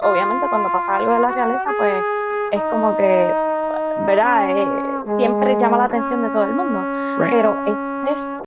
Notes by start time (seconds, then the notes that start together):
0.02 F4
1.29 F#4
1.67 G#4
2.55 D#4
4.22 C#4
5.05 G#3
5.90 C#4